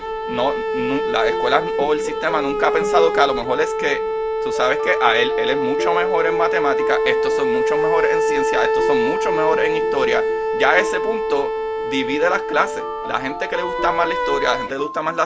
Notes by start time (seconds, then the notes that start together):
0.00 A4
2.27 G#4
3.43 A4
13.53 B4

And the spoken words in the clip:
No, la escuela o el sistema nunca ha pensado que a lo mejor es que tú sabes que a él, él es mucho mejor en matemáticas, estos son mucho mejores en ciencia, estos son mucho mejores en historia. Ya a ese punto divide las clases. La gente que le gusta más la historia, la gente que le gusta más la